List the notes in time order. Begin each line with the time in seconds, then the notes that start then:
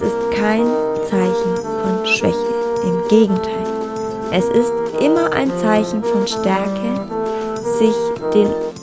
0.00 A#3
0.56 D#3
1.10 A#3
1.62 A3
2.19 A#3
3.27 A3
4.36 A#3
4.91 D#3
5.46 F3
6.00 A#3
6.29 A3
6.51 G3
7.09 A3
7.62 A#3
8.20 D#3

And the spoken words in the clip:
ist kein Zeichen von Schwäche. Im Gegenteil. Es ist immer ein Zeichen von Stärke, sich den